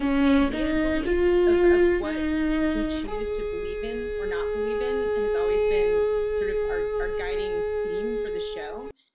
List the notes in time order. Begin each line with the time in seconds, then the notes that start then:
0.00 C#4
0.52 D#4
1.05 F4
2.03 D#4
3.07 G#4